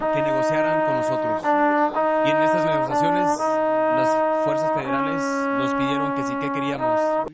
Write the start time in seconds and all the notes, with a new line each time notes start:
0.00 D#4
1.43 D4
1.94 D#4
2.90 D4
3.38 D#4
4.84 C#4
6.78 D#4